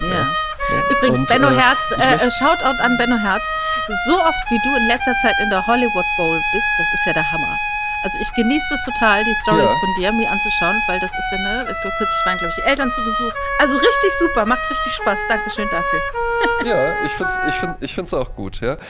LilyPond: \new Staff \with { instrumentName = "oboe" } { \time 4/4 \tempo 4 = 108 dis''4 cis''4 dis''2 | f''2 dis''4 f''8 fis''8 | gis''4 g''4 gis''2~ | gis''2. fis''4 |
gis''4 ais''4 gis''2 | fis''4 e''2 dis''4 | cis''2 dis''4 gis'4 | cis''4 ais'4 gis'4 fis'4 | }